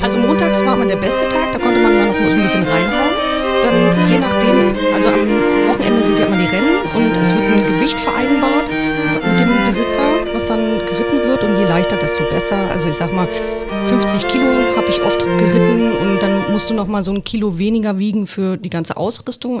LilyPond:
<<
  \new Staff \with { instrumentName = "violin" } { \time 4/4 \tempo 4 = 114 d''2 dis''4 f''4 | g''4 f''4 dis''4 d''8 dis''16 f''16 | d''4 c''4 ais'4 dis''4 | f''4 g''2 f''4~ |
f''8 g''4 f''4 dis''4 d''8~ | d''1~ | d''2 dis''4 f''4 | d''4 c''4 d''2 | }
  \new Staff \with { instrumentName = "violin" } { \time 4/4 b'2 c''4 ais'4~ | ais'8 dis''8 c''8 d''4 c''4 b'16 a'16 | b'4 c''8 gis'16 g'16 f'4 g'4 | ais'1~ |
ais'4. a'8 b'8 c''4 ais'8~ | ais'1~ | ais'2. c''4~ | c''8 ais'4 a'8 ais'2 | }
  \new Staff \with { instrumentName = "viola" } { \time 4/4 g'2. f'4 | dis'4. d'8 dis'8 g'8 gis'8 d'8 | g'8 f'8 dis'4 d'4 dis'4~ | dis'8 d'8 dis'2~ dis'8 d'8~ |
d'8 dis'8 d'8 c'4 f'4.~ | f'1~ | f'2 g'4 f'4~ | f'1 | }
  \new Staff \with { instrumentName = "cello" } { \time 4/4 g2 c'4 d'4 | dis'8 c'8 a8 b8 c'4 f4 | g4 gis4 ais8 gis8 g8 dis8 | ais4 dis8 f8 g8 dis8 ais4~ |
ais8 dis4 f8 g8 a4 ais8~ | ais1~ | ais4 a4 g4 a4 | ais4 f4 ais2 | }
>>